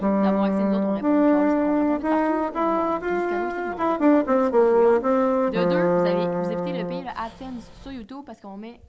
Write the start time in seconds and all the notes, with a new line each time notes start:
0.00 G3
1.00 D4
2.02 D#4
2.54 E4
3.01 F4
3.77 E4
3.99 D4
4.26 C4
4.51 A#3
5.01 C4
5.54 F3